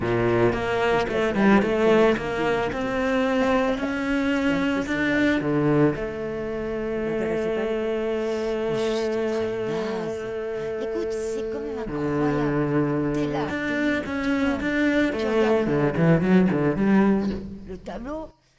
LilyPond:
\new Staff \with { instrumentName = "cello" } { \time 4/4 \tempo 4 = 111 ais,4 ais4 a8 g8 a4 | ais4 c'2 cis'4~ | cis'4 d'4 d4 a4~ | a1~ |
a1~ | a2 d2~ | d4 d'4 cis'4 d'4 | a4 d8 e8 fis8 d8 g4 | }